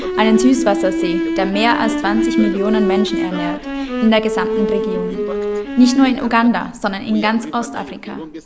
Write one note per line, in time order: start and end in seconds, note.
0.00 0.51 F#4
0.54 1.52 E4
1.52 2.03 D4
2.03 2.55 E4
2.56 3.07 F#4
3.09 3.31 E4
3.31 3.57 D4
3.62 3.87 C#4
3.87 4.10 B3
4.10 5.12 A3
5.13 5.65 G#3
5.65 6.16 C#4